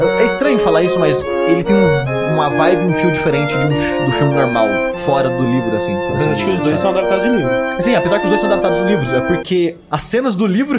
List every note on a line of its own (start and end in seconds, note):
0.00 0.41 F#3
0.00 0.41 A#4
0.00 0.82 C#5
0.00 0.40 F#5
0.40 1.23 G#3
0.40 0.83 G#4
0.40 1.20 D#5
0.83 1.24 F#4
0.83 1.22 C5
1.20 1.64 C#3
1.20 1.63 F4
1.20 1.64 G#4
1.20 1.61 C#5
1.63 2.05 A#3
1.63 2.04 A#4
1.63 2.04 C#5
1.63 2.06 F#5
2.04 2.46 C4
2.04 2.28 G#4
2.04 2.45 D#5
2.04 2.88 G#5
2.28 2.46 F#4
2.46 2.89 D4
2.46 2.84 F4
2.46 3.88 A#4
2.84 3.25 D#4
2.84 3.28 D#4
2.84 3.29 G5
3.28 3.48 A#3
3.28 3.50 D4
3.28 3.69 F5
3.50 3.69 C4
3.50 3.69 D#4
3.69 4.10 D4
3.69 4.51 F4
3.69 4.31 A#5
3.88 4.08 C5
4.10 4.30 A3
4.10 4.52 D5
4.31 4.52 A#3
4.31 4.92 G5
4.51 4.92 C4
4.51 4.92 E4
4.51 6.58 C5
4.92 6.16 F3
4.92 7.37 F4
4.92 6.98 A5
6.17 6.37 F4
6.38 6.56 E4
6.56 6.77 D4
6.56 7.39 D5
6.78 6.98 C4
7.00 7.41 A#3
7.00 7.82 G5
7.37 7.81 C4
7.37 7.79 E4
7.37 8.19 C5
7.79 9.01 F4
7.79 8.01 F4
7.79 8.61 A5
8.03 8.21 E4
8.19 8.41 D4
8.19 9.01 D5
8.41 8.61 C4
8.61 9.03 A#3
8.61 9.43 G5
9.01 9.43 C4
9.01 9.42 E4
9.01 9.25 C5
9.25 9.43 A#4